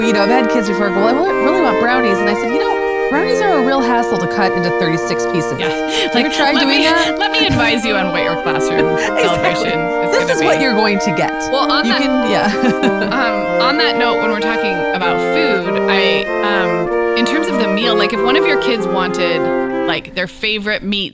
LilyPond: <<
  \new Staff \with { instrumentName = "trumpet" } { \time 4/4 \tempo 4 = 96 ais'2 c''4 d''8 dis''16 f''16 | dis''2 d''2~ | d''4 g''2 f''8 g''8~ | g''2~ g''8 f''4.~ |
f''8 g''4 f''8 g''2~ | g''4 f''2 g''4 | f''4 dis''2 d''4 | dis''8 cis''8 c''8 ais'8 gis'4 g'4 | }
  \new Staff \with { instrumentName = "violin" } { \time 4/4 g'4 f'4 g'8 a'8 ais'4~ | ais'4 a'4 ais'2~ | ais'1~ | ais'8 d''4 g'4 c''4 ais'8~ |
ais'2. d''4 | g'4 c''4 ais'2 | a'4 ais'4 c''4 ais'4~ | ais'8 gis'8 g'4. f'4 e'8 | }
  \new Staff \with { instrumentName = "horn" } { \time 4/4 dis'4 ais4 dis'4 f'4 | g'4 c'8 f'2~ f'8~ | f'4 dis'2.~ | dis'8 d'4 dis'2 d'8~ |
d'8 dis'2~ dis'8 d'4 | dis'2 d'4 dis'8 d'8 | c'4 g'4 f'2 | dis'8 f'8 g'4 c'2 | }
  \new Staff \with { instrumentName = "bassoon" } { \time 4/4 dis4. d8 c4 ais,4 | dis4 f4 ais2 | ais,4 dis4 dis'2 | d'8 c'8 b8 c'8 ais8 gis4 ais8~ |
ais8 dis4 dis'4 d'8 c'8 b8 | c'8 g8 gis8 f8 ais4 dis4 | f4 g4 a4 ais8 gis8 | g8 f8 e4 f4 c4 | }
>>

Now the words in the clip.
you know, I've had kids before go, well, I really want brownies. And I said, you know, brownies are a real hassle to cut into 36 pieces. yeah ever tried doing me, that? let me advise you on what your classroom celebration is This gonna be. This is what you're going to get. well on you that can, yeah. um on that note when we're talking about food i um in terms of the meal like if one of your kids wanted like their favorite meat